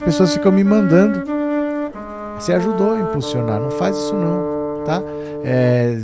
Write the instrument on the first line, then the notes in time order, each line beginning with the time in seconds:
bassoon
0.00 D4
0.64 C#4
1.26 D4
1.94 G#3
2.55 A3
3.19 D3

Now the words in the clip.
pessoas ficam me mandando. Você ajudou a impulsionar. Não faz isso não, tá? É,